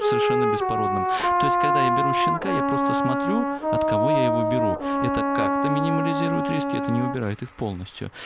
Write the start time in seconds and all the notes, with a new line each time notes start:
0.00 G#4
0.60 F#4
1.21 F4
2.42 C#4
3.61 D#4
4.79 C#4